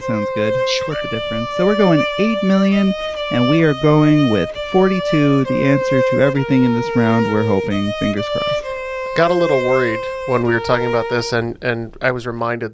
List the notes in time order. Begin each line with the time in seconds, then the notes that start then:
0.00 C5
0.91 D5
2.71 D#5
3.16 D5
3.61 D#5
4.54 D5
5.44 C5
6.35 A#4
7.70 D#5
8.16 D5
8.62 C5
10.45 A#4